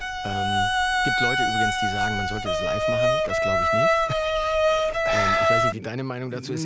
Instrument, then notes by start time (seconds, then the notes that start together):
violin
0.00 F#5
2.45 D#5
3.29 E5
4.08 D#5
4.93 E5